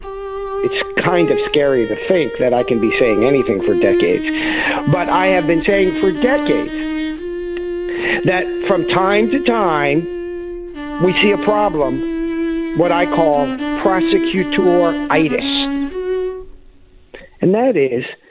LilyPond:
\new Staff \with { instrumentName = "viola" } { \time 4/4 \tempo 4 = 117 g'2 gis'4 ais'4~ | ais'4 g'2 f'4 | dis'4 d'2 dis'4 | d'4 dis'4 f'2~ |
f'1~ | f'4 d'2 e'4~ | e'4 d'4 c'8 d'8 e'4 | d'4. cis'16 b16 cis'4 fis'4 | }